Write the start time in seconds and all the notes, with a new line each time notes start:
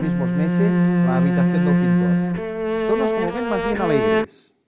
0.00 F3
2.36 A3
3.28 A#3
3.78 A3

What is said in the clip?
mismos meses, La habitación del pintor. Tonos, como ven, más bien alegres.